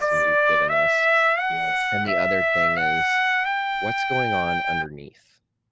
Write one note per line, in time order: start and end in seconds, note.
0.00 0.69 D5
0.69 1.37 E5
1.37 2.06 F#5
2.07 2.76 E5
2.76 3.45 F#5
3.45 4.85 G5